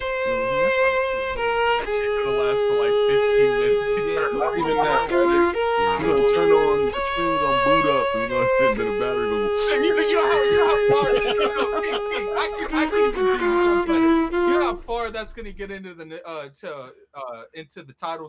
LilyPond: \new Staff \with { instrumentName = "violin" } { \time 4/4 \tempo 4 = 130 c''2. ais'4 | gis'1~ | gis'2 ais'4 f'4 | ais'4 gis'2 cis''4~ |
cis''2 c''4 gis'4~ | gis'1~ | gis'2.~ gis'8 dis'8 | gis'8 fis'8 f'4 e'4 f'4 | }